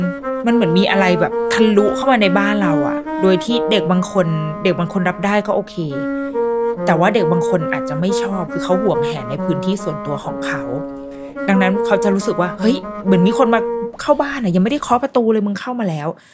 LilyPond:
\new Staff \with { instrumentName = "bassoon" } { \time 4/4 \tempo 4 = 138 cis'8 c'8 ais4 a4 ais4 | c'4 cis'4 d'4 dis'4 | dis4 gis2.~ | gis4. cis'4 ais4 f8~ |
f8 ais4 c'4 ais8 gis8 cis'8 | c'8 ais8 gis8 fis4 gis4 cis8~ | cis2 cis'8 b8 ais4 | gis4 fis8 gis8 ais2 | }